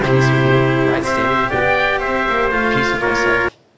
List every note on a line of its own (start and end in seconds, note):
0.00 0.99 C3
0.00 1.02 E4
0.00 1.01 G4
0.00 0.99 C5
1.01 1.51 C4
1.01 2.50 G4
1.01 1.49 C5
1.01 1.50 E5
1.49 2.02 B3
1.49 1.99 D5
1.49 2.00 G5
1.99 2.27 C4
1.99 2.98 C5
1.99 2.49 E5
2.29 2.51 A#3
2.51 2.98 A3
2.51 3.49 F4
2.51 3.00 F5
2.98 3.48 A#3
2.98 3.49 A#4
2.98 3.49 C#5